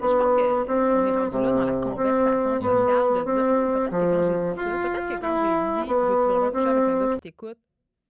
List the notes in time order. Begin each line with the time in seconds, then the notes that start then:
0.00 B3
0.67 C4
1.30 C3
1.96 C4
2.61 B3
3.25 C4
3.90 F3
4.55 F4
5.21 E4
5.87 B3
6.52 C4